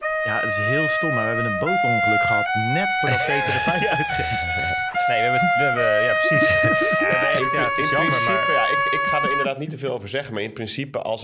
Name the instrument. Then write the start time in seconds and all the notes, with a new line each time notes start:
trumpet
0.01 D#5
1.65 F5
2.45 F#5
3.28 G#5
4.09 F#5
4.94 F5
5.76 D#5
7.40 C#5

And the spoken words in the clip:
ja, het is heel stom, maar we hebben een bootongeluk gehad net voordat Peter de pijp uitging. Nee, we hebben, we hebben ja precies. Ja, echt, in, ja, het is in jammer, principe, maar... ja, ik, ik ga er inderdaad niet te veel over zeggen, maar in principe, als